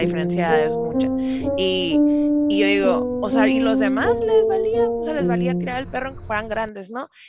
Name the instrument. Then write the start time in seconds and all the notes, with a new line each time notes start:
tuba
0.00 F3
0.48 A#3
0.93 C4
1.43 C#4
1.90 D4
2.83 B3
3.30 C4
4.03 A#3
4.26 A3
4.72 A#3
5.18 F3